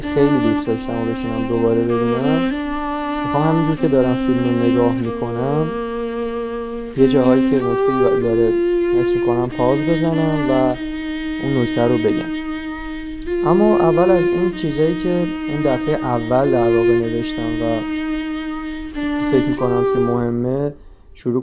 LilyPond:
\new Staff \with { instrumentName = "viola" } { \time 4/4 \tempo 4 = 95 d'4 c'2 ais8 c'8 | d'2 c'2 | ais2. c'4 | g'4 f'2 dis'4 |
d'4 dis'2.~ | dis'4 f'2 dis'4~ | dis'2 f'4 dis'4~ | dis'2 d'4 g'4 | }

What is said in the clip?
خیلی دوست داشتم و بشینم دوباره ببینم می‌خوام همینجور که دارم فیلم رو نگاه می‌کنم یه جاهایی که نکته داره حس می‌کنم پاز بزنم و اون نکته رو بگم. اما اول از اون چیزایی که اون دفعه اول در واقع نوشتم و فکر می‌کنم که مهمه شروع